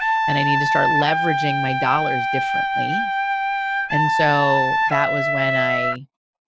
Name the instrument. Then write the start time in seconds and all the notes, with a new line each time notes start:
trumpet
0.00 A5
1.06 G5
3.89 A5
4.90 E5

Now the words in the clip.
and I need to start leveraging my dollars differently. And so that was when I